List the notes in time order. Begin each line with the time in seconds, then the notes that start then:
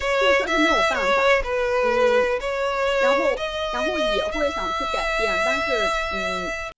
0.00 C#5
0.47 E5
0.94 C#5
1.43 B4
2.40 C#5
3.36 D#5
4.31 E5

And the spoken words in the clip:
就确实没有办法。嗯，然后然后也会想去改变，但是嗯，